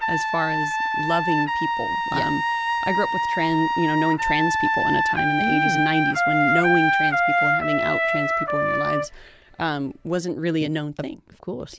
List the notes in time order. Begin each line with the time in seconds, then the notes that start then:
0.00 A5
1.47 A#5
4.18 A5
5.15 G5
6.14 F5
6.63 G5
7.11 F5
7.61 E5
8.47 D5